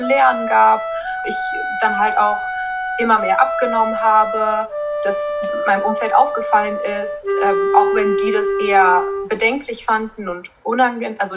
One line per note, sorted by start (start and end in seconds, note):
0.00 1.02 E5
1.02 3.09 F#5
3.14 4.68 E5
4.68 7.23 D5
7.23 9.30 G4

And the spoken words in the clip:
lernen gab. Ich dann halt auch immer mehr abgenommen habe, das meinem Umfeld aufgefallen ist, äh, auch wenn die das eher bedenklich fanden und unangenehm, also